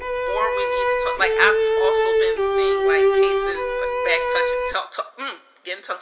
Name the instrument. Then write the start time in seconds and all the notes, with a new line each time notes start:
violin
0.00 B4
1.20 A4
2.36 G4
3.55 B4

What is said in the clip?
more we need to talk. Like I've also been seeing like cases like back touching, talk, talk, mm, getting tongue